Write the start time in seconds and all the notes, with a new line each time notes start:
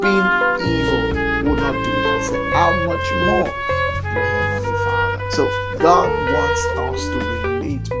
0.01 F4
0.58 A#4
1.14 G#4
1.45 A#4
1.72 C5
2.32 C#5
2.88 C5
3.45 C#5
4.03 G#4
4.62 A#4
5.18 B4
5.78 A#4
6.91 B4